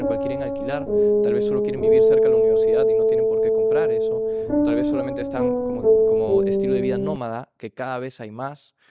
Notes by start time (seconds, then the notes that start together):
0.00 C#4
0.87 G#3
1.79 A3
4.49 D4
4.92 C#4
5.36 B3
5.82 A3
6.27 G3